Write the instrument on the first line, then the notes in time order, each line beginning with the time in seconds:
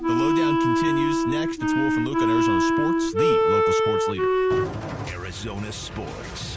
clarinet
0.00 E4
1.56 D#4
2.10 E4
3.12 A4
4.14 F#4